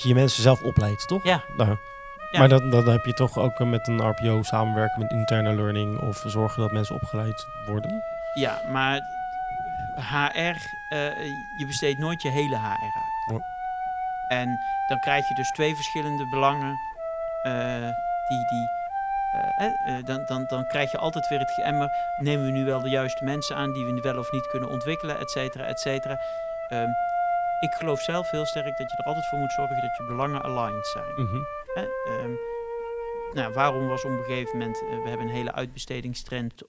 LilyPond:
\new Staff \with { instrumentName = "flute" } { \time 4/4 \tempo 4 = 54 cis''2 dis''4 e''4 | fis''8 e''8 dis''2 e''4 | fis''4 gis''2 a''4 | fis''4 g''4 a''4~ a''16 e''8. |
f''4 g''4 e''4 f''4 | e''4 d''2 e''4 | f''4 e''4 f''4 d''4~ | d''8 c''8 ais'4 c''4 a'4 | }